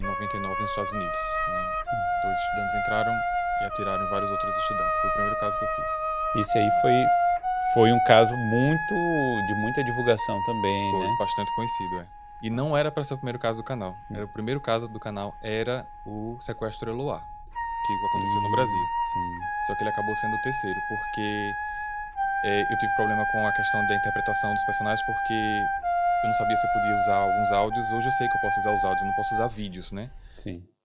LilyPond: \new Staff \with { instrumentName = "flute" } { \time 4/4 \tempo 4 = 65 cis''4 dis''4 f''2 | dis''2. f''4 | fis''4 gis''2 ais''4~ | ais''4 gis''2.~ |
gis''2. ais''4~ | ais''4 gis''2. | g''1 | f''2 g''2 | }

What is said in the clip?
em 99 nos Estados Unidos. Né? Sim. Dois estudantes entraram e atiraram em vários outros estudantes. Foi o primeiro caso que eu fiz. Esse aí foi, foi um caso muito de muita divulgação também, Foi né? bastante conhecido, é. E não era para ser o primeiro caso do canal. Hum. Era o primeiro caso do canal era o sequestro Eloá, que aconteceu sim, no Brasil. Sim. Só que ele acabou sendo o terceiro, porque é, eu tive problema com a questão da interpretação dos personagens porque eu não sabia se eu podia usar alguns áudios. Hoje eu sei que eu posso usar os áudios, eu não posso usar vídeos, né? Sim.